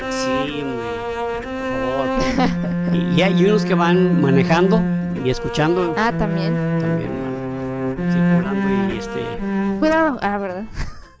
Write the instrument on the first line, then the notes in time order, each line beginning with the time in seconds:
cello
0.00 C4
0.49 A#3
1.44 C4
2.34 F3
5.18 A#3
6.10 E3
7.05 C3
7.96 F3
8.42 G3
8.93 A#3
9.37 G3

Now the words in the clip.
Sí, hombre, por favor. y, y hay unos que van manejando y escuchando, Ah, también. también van circulando y este... Cuidado. Ah, verdad.